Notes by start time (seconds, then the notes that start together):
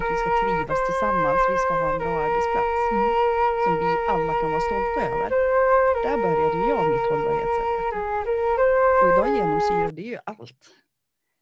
0.00 A#4
0.69 C5
1.99 A#4
5.30 C5
5.94 A#4
7.91 G#4
8.25 A#4
8.57 C5
9.22 G#4